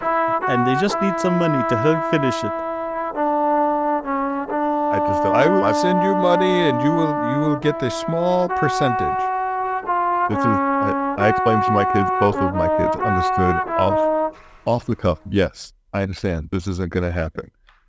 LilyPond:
\new Staff \with { instrumentName = "trombone" } { \time 4/4 \tempo 4 = 134 e'4 fis'4 e'2~ | e'2. d'4~ | d'4 cis'4 d'2~ | d'1~ |
d'4 e'2 fis'4~ | fis'2 f'4 cis'4~ | cis'4 fis'2~ fis'8 cis'8 | dis'4 fis'4. e'8 dis'4 | }